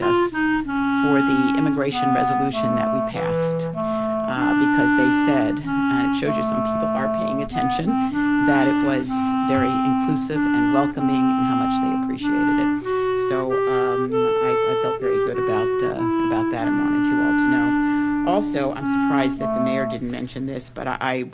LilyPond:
\new Staff \with { instrumentName = "clarinet" } { \time 4/4 \tempo 4 = 96 f'8 dis'8 cis'2 b4 | a4 e4 a4 d'4~ | d'4 cis'4 a2 | b8 c'8 d'4. c'4.~ |
c'8 d'4 c'2 d'8~ | d'8 fis'4 g'4 a'4. | g'8 fis'4 e'4 d'4.~ | d'2 cis'4 a4 | }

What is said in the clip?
us for the immigration resolution that we passed uh, because they said, and it shows you some people are paying attention, that it was very inclusive and welcoming and how much they appreciated it. So um, I, I felt very good about, uh, about that and wanted you all to know. Also, I'm surprised that the mayor didn't mention this, but I,